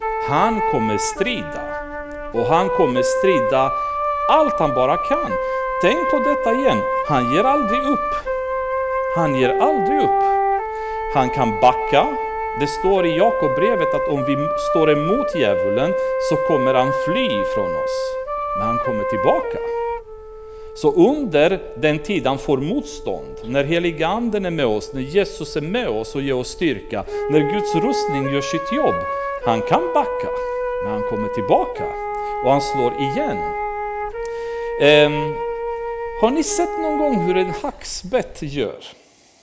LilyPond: \new Staff \with { instrumentName = "flute" } { \time 4/4 \tempo 4 = 51 a'4 d'4 b'8 c''8 d''4~ | d''8 c''4. d''4 c''4 | g'4 a'2 c''4 | d''4 c''2~ c''8 d''8 |
c''8 ais'8 a'2.~ | a'2. gis'4 | cis''4 b'2 gis'4~ | gis'4 ais'2 gis'4 | }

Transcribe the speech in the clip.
Han kommer strida. Och han kommer strida allt han bara kan. Tänk på detta igen. Han ger aldrig upp. Han ger aldrig upp. Han kan backa. Det står i Jakobbrevet att om vi står emot djävulen så kommer han fly från oss men han kommer tillbaka. Så under den tid han får motstånd, när heliganden är med oss, när Jesus är med oss och ger oss styrka, när Guds rustning gör sitt jobb, han kan backa, men han kommer tillbaka och han slår igen. Um, har ni sett någon gång hur en hackspett gör?